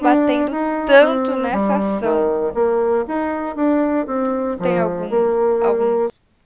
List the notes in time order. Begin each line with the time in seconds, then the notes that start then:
0.00 D4
0.51 D#4
0.99 C4
1.52 G3
2.02 D#3
2.54 A#3
3.07 D#4
3.55 D4
4.06 C4
4.59 F3
5.10 A#3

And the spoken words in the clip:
batendo tanto nessa ação. Tem algum, algum